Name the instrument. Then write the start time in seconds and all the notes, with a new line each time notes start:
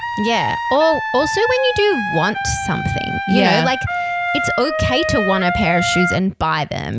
trumpet
0.00 A#5
0.79 A5
1.55 G#5
2.34 G5
3.86 F5
4.63 D#5
5.40 F5